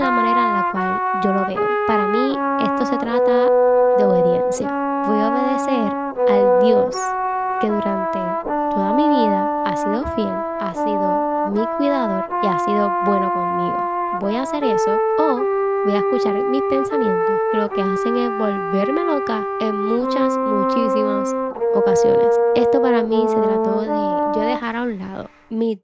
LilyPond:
\new Staff \with { instrumentName = "trombone" } { \time 4/4 \tempo 4 = 78 f'4 fis'4 gis'4 cis'4 | b2 cis'2 | b4 fis'4 e'4 d'4~ | d'4 e'4 d'4 e'4 |
f'2~ f'8 e'8 a'4 | g'2 a'4 g'4~ | g'2 c'2 | ais2 a4 d'4 | }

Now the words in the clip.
la manera en la cual yo lo veo. Para mí, esto se trata de obediencia. Voy a obedecer al Dios que durante toda mi vida ha sido fiel, ha sido mi cuidador y ha sido bueno conmigo. Voy a hacer eso o voy a escuchar mis pensamientos que lo que hacen es volverme loca en muchas, muchísimas ocasiones. Esto para mí se trató de yo dejar a un lado mis